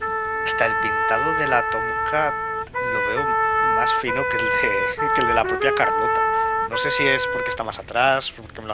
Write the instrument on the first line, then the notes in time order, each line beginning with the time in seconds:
trumpet
0.00 A4
2.74 B4
3.15 A4
4.06 B4
4.97 A4
5.43 F#4
5.60 G#4
5.82 A4
6.71 B4